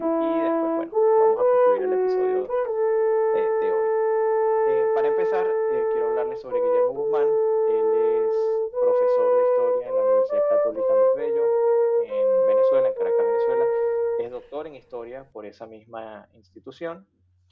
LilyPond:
\new Staff \with { instrumentName = "horn" } { \time 4/4 \tempo 4 = 134 e'2 a'4 b'4 | fis'4. b'8 a'2~ | a'1~ | a'2~ a'8 b'4 a'8~ |
a'2.~ a'8 b'8~ | b'2 c''4 d''4 | c''4 ais'2 c''4~ | c''4 ais'2. | }